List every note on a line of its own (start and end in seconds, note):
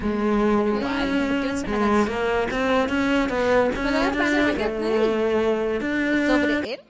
0.01 0.81 G#3
0.81 1.64 C#4
1.66 2.07 G#3
2.07 2.48 A#3
2.50 2.88 C4
2.88 3.29 C#4
3.29 3.70 B3
3.75 4.13 C#4
4.13 4.54 D4
4.56 5.80 A3
5.80 6.63 D4